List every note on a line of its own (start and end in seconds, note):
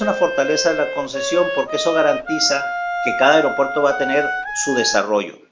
0.00 1.09 C5
1.13 1.66 C#5
1.66 2.22 D#5
2.25 3.88 F5
3.88 4.43 F#5
4.43 4.99 G#5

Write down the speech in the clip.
una fortaleza de la concesión porque eso garantiza que cada aeropuerto va a tener su desarrollo